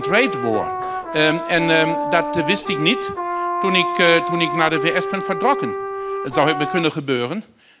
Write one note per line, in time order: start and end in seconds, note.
0.00 0.52 G4
0.52 1.05 F#4
1.05 1.56 E4
1.56 2.61 D4
2.65 3.16 G4
3.16 4.72 F4
4.72 6.30 G4
6.32 6.84 F#4